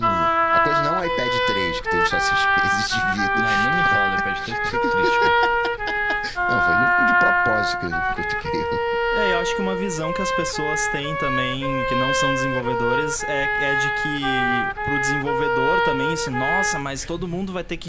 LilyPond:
\new Staff \with { instrumentName = "oboe" } { \time 4/4 \tempo 4 = 114 e'2 b'4. a'8 | g'4. fis'8 g'2~ | g'8 gis'8 ais'2 gis'4 | f'2. fis'8 gis'8 |
ais'2. c''4 | gis'4 cis''4 c''2 | ais'4 gis'2 g'4 | gis'4 ais'2 gis'4 | }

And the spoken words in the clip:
No, a coisa não é um iPad 3, que teve só seis meses de vida. Não, nem me fala do iPad 3 que eu fico triste, cara. Não, foi de, de propósito que eu cutuquei. É, eu acho que uma visão que as pessoas têm também, que não são desenvolvedores, é, é de que pro desenvolvedor também isso, nossa, mas todo mundo vai ter que